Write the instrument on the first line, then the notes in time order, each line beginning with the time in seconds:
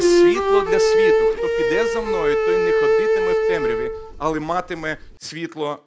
viola
0.00 F4
0.34 G4
0.66 A4
1.37 A#4
2.04 A4